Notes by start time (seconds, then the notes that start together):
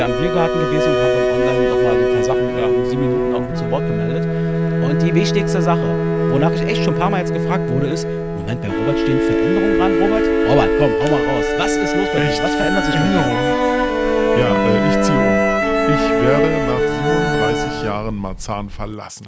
0.00 B3 F#4 B4 D#5
2.33 B2
2.93 E5
3.50 E3 G#4
8.67 C#4 E4 A4
11.00 D4 F#5
12.72 C#4
13.29 B3 B4
13.87 A3
14.45 G3 E5
15.60 A3 C#4 A4
16.75 D3 A3 F#5